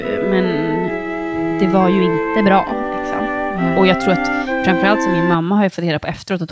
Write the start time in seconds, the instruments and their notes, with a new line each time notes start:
0.00 tuba G#3, viola B3, flute B4, trumpet E5
0.43 flute A4
0.87 tuba F#3, viola E4, flute G#4
1.33 tuba E3
1.79 tuba A3, flute A4, trumpet C5
2.65 tuba B3, viola D4, flute G4, trumpet D5
3.57 viola C4, tuba C4, trumpet E5
3.99 viola D4, trumpet F5
4.46 viola E4, flute C5, trumpet G5
4.93 trumpet A5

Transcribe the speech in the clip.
men det var ju inte bra. Liksom. Nej. Och jag tror att framförallt som min mamma har jag fått reda på efteråt att